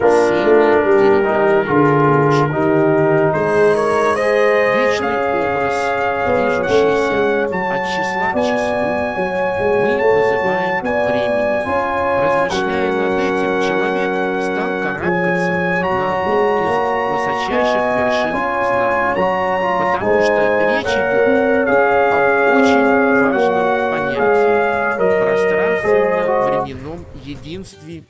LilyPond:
<<
  \new Staff \with { instrumentName = "trumpet" } { \time 4/4 \tempo 4 = 72 ais'1 | c''8 cis''8 dis''4 f''2 | fis''4 a''4 gis''2 | a''4 gis''2 fis''4~ |
fis''2 gis''4 ais''4~ | ais''4 gis''2 ais''4 | gis''4 fis''4 f''2 | fis''4 f''4 dis''2 | }
  \new Staff \with { instrumentName = "horn" } { \time 4/4 f'4 g'4 gis'4 g'4 | gis'8 ais'8 c''4 cis''2~ | cis''2 d''4 cis''4~ | cis''4 d''4 cis''4 ais'4~ |
ais'2 cis''2~ | cis''4 dis''4 cis''2 | c''4 cis''2.~ | cis''2. c''4 | }
  \new Staff \with { instrumentName = "trombone" } { \time 4/4 d'4. dis'8 f'4 dis'4~ | dis'4 gis'2. | cis'4 fis'2.~ | fis'2 f'4 cis'4~ |
cis'2 gis'4 fis'4~ | fis'2 f'4 fis'8 f'8 | dis'4 ais'4 gis'2 | fis'4 gis'4 ais'4 gis'8 fis'8 | }
  \new Staff \with { instrumentName = "tuba" } { \time 4/4 ais8 a8 g4 d4 dis4 | gis2 cis'4. b8 | a8 gis8 fis4 b4 fis8 gis8 | a8 fis8 b4 cis'4 fis4~ |
fis2 f4 fis8 gis8 | ais4 b4 cis'4 fis4 | gis4 ais8 c'8 cis'4 c'4 | ais4 gis4 fis4 gis4 | }
>>